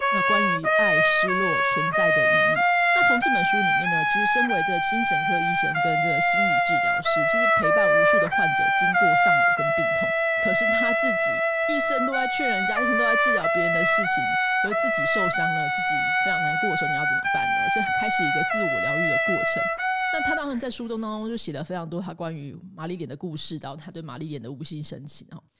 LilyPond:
\new Staff \with { instrumentName = "trumpet" } { \time 4/4 \tempo 4 = 94 cis''4 dis''4 cis''4 dis''4 | f''4 g''4 gis''4 g''4~ | g''4 f''2 e''4 | d''4 g''4 f''4 e''4~ |
e''2. fis''4 | d''4 e''4 fis''4 e''4 | fis''2. g''4 | fis''4 e''2 fis''4 | }